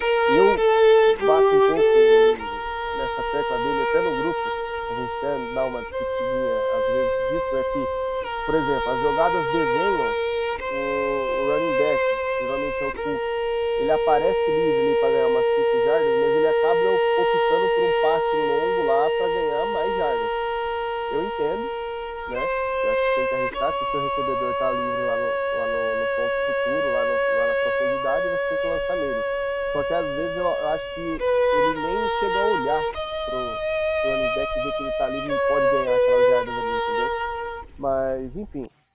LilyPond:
\new Staff \with { instrumentName = "violin" } { \time 4/4 \tempo 4 = 51 ais'8 a'8 g'8 a'8 ais'2~ | ais'4 c''2 ais'4~ | ais'4 c''2 ais'4~ | ais'1~ |
ais'2. c''4 | cis''1~ | cis''2~ cis''8 b'8 ais'4 | dis''2 cis''8 b'8 ais'4 | }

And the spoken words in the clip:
E eu bato um pouco nessa tecla dele, até no grupo, a gente até dá uma discutidinha às vezes disso, é que por exemplo, as jogadas desenham o, o running back, geralmente é o Cook, ele aparece livre ali para ganhar umas 5 jardas, mas ele acaba optando por um passe longo lá para ganhar mais jardas. Eu entendo, né? Eu acho que tem que arriscar. Se o seu recebedor tá livre lá no, lá no, no ponto futuro, lá, no, lá na profundidade, você tem que lançar nele. Só que às vezes eu, eu acho que ele nem chega a olhar pro, pro running back e ver que ele tá livre, ele pode ganhar aquelas jardas ali, entendeu? Mas, enfim,